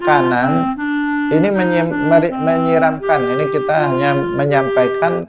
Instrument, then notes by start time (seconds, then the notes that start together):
clarinet
0.00 F4
0.39 C4
0.75 D4
1.51 D#4
1.87 D4
2.28 C4
2.99 G4
3.75 F4
4.48 G4